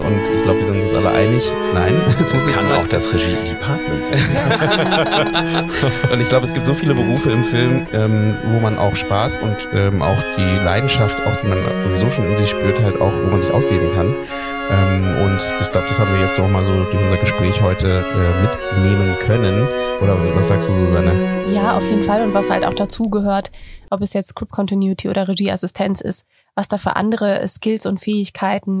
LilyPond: <<
  \new Staff \with { instrumentName = "violin" } { \time 4/4 \tempo 4 = 84 a'4 cis''4 dis''4 e''4 | fis''2 gis''2 | fis''4 gis''2 fis''4~ | fis''2 gis''8 fis''8 f''4 |
dis''2 cis''2 | f''4 fis''4 f''4 dis''4~ | dis''4 e''4 fis''4 dis''4 | cis''2. b'4 | }
  \new Staff \with { instrumentName = "violin" } { \time 4/4 e'4 a'2 b'4 | cis''4 b'2.~ | b'1~ | b'2 dis''4 cis''4~ |
cis''4 c''4 gis'2 | cis''4 dis''4 cis''4 c''4~ | c''4 cis''2 b'4~ | b'2 ais'4 fis'4 | }
  \new Staff \with { instrumentName = "viola" } { \time 4/4 cis'4 e'4 fis'4 e'4~ | e'4 dis'4 e'2~ | e'8 dis'8 e'2 dis'4~ | dis'2 gis'2 |
ais'4 gis'8 fis'8 f'2 | gis'1~ | gis'2 fis'2 | gis'4 fis'4. e'8 dis'4 | }
  \new Staff \with { instrumentName = "cello" } { \time 4/4 a,4 a4 gis8 fis8 gis4 | a4 b4 e8 fis8 gis8 e8 | b4 e8 fis8 gis8 e8 b4~ | b2 c'4 cis'4 |
fis4 gis4 cis2 | cis'4 c'4 cis'4 gis4~ | gis4 cis'8 b8 ais4 b4 | e4 fis4 fis,4 b,4 | }
>>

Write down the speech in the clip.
Und ich glaube, wir sind uns alle einig, nein. Es muss kann auch das Regie-Department sein. und ich glaube, es gibt so viele Berufe im Film, ähm, wo man auch Spaß und ähm, auch die Leidenschaft, auch die man sowieso schon in sich spürt, halt auch, wo man sich ausleben kann. Ähm, und ich glaube, das haben wir jetzt noch mal so durch unser Gespräch heute äh, mitnehmen können. Oder was sagst du, Susanne? Ja, auf jeden Fall. Und was halt auch dazu gehört, ob es jetzt Script Continuity oder Regieassistenz ist, was da für andere Skills und Fähigkeiten